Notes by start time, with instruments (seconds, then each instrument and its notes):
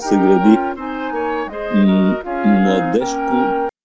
0.00 bassoon D#4, clarinet G4, oboe A#4, flute G5
0.38 bassoon C#4, clarinet F4
0.75 bassoon C4, clarinet D#4, oboe C5, flute G#5
1.11 bassoon A#3, oboe C#5
1.46 bassoon G#3, clarinet G#4, oboe C5, flute D#5
1.86 clarinet F#4, oboe A#4
2.21 bassoon C#4, clarinet F4, oboe G#4, flute F5
2.61 bassoon C4, clarinet D#4
2.96 bassoon A#3, clarinet C#4, oboe A#4, flute G5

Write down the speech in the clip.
съгради младежко,